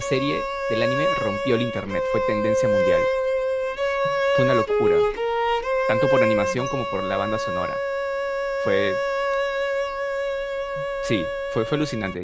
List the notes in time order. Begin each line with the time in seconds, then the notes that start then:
0.00 C#5
1.89 C5
3.76 C#5
4.67 G#4
5.16 A#4
5.62 C5
6.57 C#5